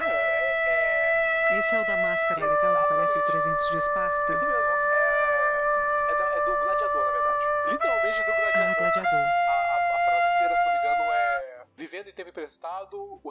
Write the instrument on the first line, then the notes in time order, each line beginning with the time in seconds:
trumpet
0.00 E5
2.41 D5
7.80 E5
9.03 F5